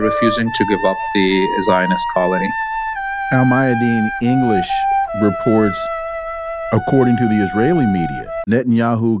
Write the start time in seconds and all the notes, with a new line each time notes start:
0.00 D5
0.45 A5
1.29 A#5
2.13 A5
2.95 G5
4.23 F#5
4.67 G5
5.06 E5
6.75 F#5
8.25 E5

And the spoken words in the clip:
refusing to give up the Zionist colony. Al Mayadeen English reports, according to the Israeli media, Netanyahu